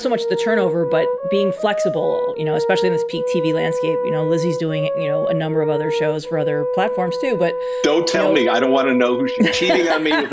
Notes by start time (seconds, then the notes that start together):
0.00 A#4
0.78 B4
1.17 C#5
1.57 D#5
1.95 B4
2.33 A#4
3.09 B4
4.66 C#5
5.42 A#4
6.22 B4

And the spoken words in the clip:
so much the turnover, but being flexible. You know, especially in this peak TV landscape. You know, Lizzie's doing you know a number of other shows for other platforms too. But don't tell you know, me. I don't want to know who she's cheating on me with